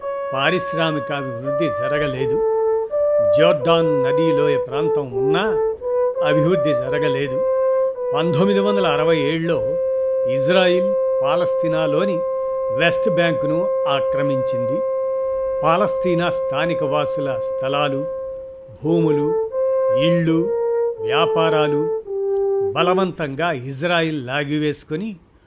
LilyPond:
\new Staff \with { instrumentName = "horn" } { \time 4/4 \tempo 4 = 83 cis''2 d''4 a'4 | d''4 b'4. a'8 g'8 a'8 | b'8 c''8 d''8 b'8 c''4 b'4~ | b'4 c''2.~ |
c''1~ | c''1~ | c''2 a'4 c''4 | ais'4 a'4. g'4 fis'8 | }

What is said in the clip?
పారిశ్రామికాభివృద్ధి జరగలేదు. జోర్డాన్ నదీలోయ ప్రాంతం ఉన్నా అభివృద్ధి జరగలేదు. పంతొమ్మిది వందల అరవై ఏడులో ఇజ్రాయిల్ పాలస్తీనాలోని వెస్ట్ బ్యాంకును ఆక్రమించింది. పాలస్తీనా స్థానిక వాసుల స్థలాలు భూములు ఇళ్ళు వ్యాపారాలు బలవంతంగా ఇజ్రాయిల్ లాగివేసుకొని